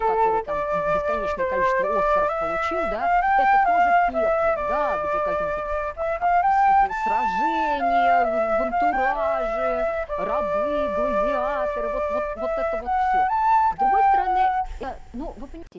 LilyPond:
\new Staff \with { instrumentName = "flute" } { \time 4/4 \tempo 4 = 131 a'4 d''2 c''4 | d''4 e''4. f''8 g''4 | f''4 e''4 d''2~ | d''4 e''8 f''8 g''4 a''4~ |
a''4 f''4 e''4 f''8 g''8 | e''2 d''2~ | d''2. e''4 | fis''4 a''4 g''4 fis''4 | }